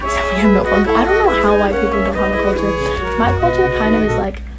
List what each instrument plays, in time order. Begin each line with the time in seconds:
0.00 tuba C#4, cello G#4, saxophone C#5, trumpet E5
0.40 tuba G#3, saxophone B4
0.64 cello F#4, trumpet D#5
0.84 tuba A3, cello E4, saxophone A4, trumpet C#5
1.04 cello F#4, trumpet D#5
1.24 tuba G#3, cello E4, saxophone B4, trumpet E5
1.49 cello D#4, trumpet G#5
1.69 tuba A#3, cello C#4, saxophone C#5, trumpet F#5
1.91 trumpet E5
2.13 tuba B3, cello D#4, saxophone B4, trumpet D#5
2.33 tuba G#3, cello E4
2.43 cello F#4
2.55 tuba E3, cello G#4, trumpet C#5
2.79 tuba C#3
2.96 tuba F#3, cello F#4, saxophone A#4
3.21 tuba F#2
3.38 tuba B2, saxophone B4, trumpet D#5
3.60 tuba C#3
3.81 tuba D#3
4.04 tuba B2, saxophone A4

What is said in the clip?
so we have no fun. I don't know how white people don't have a culture. My culture kind of is like